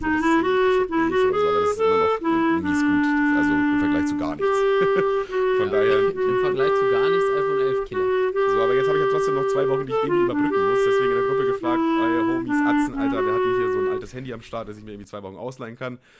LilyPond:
\new Staff \with { instrumentName = "clarinet" } { \time 4/4 \tempo 4 = 137 dis'8 e'8 fis'4 e'8 fis'8 gis'4 | a'4 e'4 d'2~ | d'2 g'2 | fis'4 g'4 fis'4 g'4~ |
g'2 fis'4 g'4~ | g'2~ g'8 a'8 f'8 d'8 | g'2~ g'8 e'4.~ | e'8 d'4 cis'8 fis'2 | }